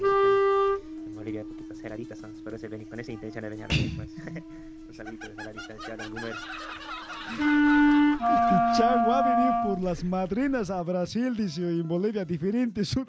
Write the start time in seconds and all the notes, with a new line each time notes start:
0.00 G4
0.78 D#4
7.37 D4
8.19 A#3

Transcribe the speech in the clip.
en, en, Bolivia, un poquito son, por eso vení con esa intención de venir a pues. un saludito desde la distancia del Gumer. Este chango ha venido por las madrinas a Brasil, dice, y en Bolivia diferentes son,